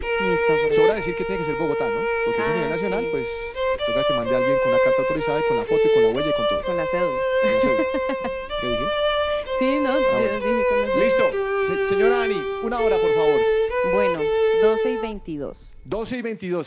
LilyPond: \new Staff \with { instrumentName = "violin" } { \time 4/4 \tempo 4 = 127 ais'4. a'8 ais'2~ | ais'2.~ ais'8 c''8 | d''4 c''2 ais'4 | a'4 d''4 c''2~ |
c''2 d''2 | c''2 b'4 c''4 | g'2. a'4~ | a'4 b'4 a'2 | }